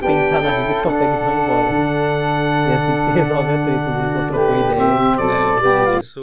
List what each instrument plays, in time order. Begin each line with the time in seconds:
0.00 tuba B3, trombone D4, flute G4, oboe G5
0.41 tuba C#4, trombone E4, flute A4
0.83 tuba D4, oboe F#5
0.89 trombone D4
1.69 tuba D3
3.90 flute F#4
4.32 tuba A3, flute G4, oboe B4
4.76 trombone C4, tuba C4, oboe E5
5.17 tuba F#3, flute A4, oboe D5
5.58 tuba G3, trombone B3, flute G4
5.85 flute F4